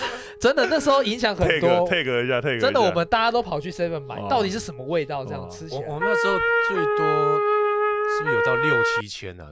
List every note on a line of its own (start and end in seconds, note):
0.00 5.99 G#4
5.99 6.74 A#4
6.75 8.25 G#4
8.25 9.00 A#4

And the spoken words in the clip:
真的，那时候影响很多。take 一下，take 真的，我们大家都跑去 seven 买，到底是什么味道？这样吃起来，我们那时候最多是不是有到六七千啊？